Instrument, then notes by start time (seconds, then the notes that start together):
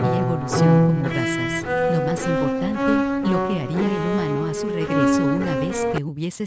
double bass
0.00 B2
0.55 E3
1.10 E4
1.64 B3
2.21 C4
2.74 C#4
3.24 F#3
3.79 G#3
4.87 C#4
5.43 C4
5.70 A#3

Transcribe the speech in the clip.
y evolución como razas. Lo más importante, lo que haría el humano a su regreso una vez que hubiese